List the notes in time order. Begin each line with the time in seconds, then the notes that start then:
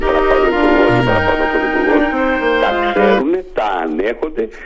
0.00 D#4 G4 A#4 D#5
0.49 D4 F4 F5
1.05 D#4 G5
1.87 D4
2.11 C4 C5
2.40 A#3
2.66 G#3 F4 F5
2.93 G3 G4 B4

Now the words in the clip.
παραπάνω ο υπουργός ή παραπάνω ο πρωθυπουργός. Τα ξέρουν, τα ανέχονται